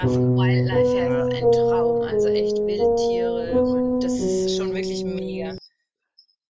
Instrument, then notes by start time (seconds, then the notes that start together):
tuba
0.02 B2
0.72 B3
1.41 A#3
2.09 G#3
2.78 A#3
3.51 B3
4.19 F#3